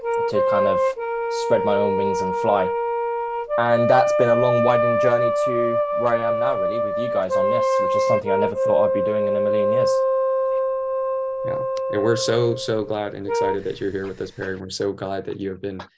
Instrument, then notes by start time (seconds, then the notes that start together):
saxophone
0.00 A#4
0.31 C5
0.95 A#4
3.47 D5
7.28 C5
8.22 A#4
8.53 C5
13.25 A#4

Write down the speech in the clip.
to kind of spread my own wings and fly. And that's been a long, winding journey to where I am now, really, with you guys on this, which is something I never thought I'd be doing in a million years. Yeah. And we're so, so glad and excited that you're here with us, Perry. We're so glad that you have been